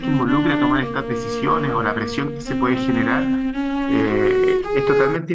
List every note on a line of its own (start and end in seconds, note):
0.00 0.27 C4
0.27 0.81 D4
0.81 2.45 A#3
2.45 3.53 C4
3.53 4.07 C#4
4.07 4.61 F#4
4.64 5.16 G#4